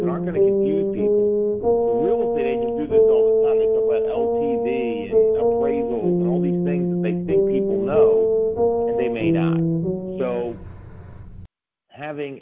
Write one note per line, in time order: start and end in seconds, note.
0.00 0.32 F3
0.34 0.96 G3
0.96 1.60 G#3
1.62 2.89 A#3
2.90 4.14 A3
4.14 5.08 A#3
5.11 5.38 A3
5.38 6.01 A#3
6.01 7.27 F3
7.28 7.91 G3
7.92 8.55 A3
8.56 9.19 A#3
9.20 9.82 E3
9.82 10.45 F#3